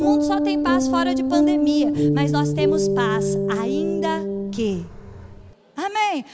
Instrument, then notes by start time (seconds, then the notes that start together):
tuba
0.00 D4
0.65 C4
1.30 D4
1.95 D3
2.57 G3